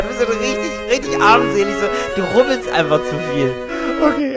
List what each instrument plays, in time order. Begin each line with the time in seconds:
0.00 cello G#3, viola G#4, violin C5 D#5
1.03 cello C#3, viola E4, violin G#4 C#5
1.56 cello C#4, viola G#4, violin C#5 E5
1.84 cello B3
2.11 cello A#3, viola F#4, violin F#5
2.62 cello B3, violin B4 D#5
3.67 cello C#4, viola E4, violin E5
3.94 violin A#4